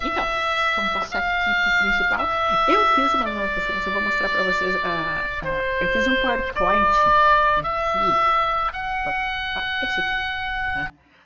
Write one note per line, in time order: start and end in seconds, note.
0.00 1.07 E5
1.11 2.18 F5
2.18 3.25 E5
3.25 5.43 D5
5.43 6.53 C5
6.55 7.63 D5
7.63 8.72 E5
8.72 10.90 F#5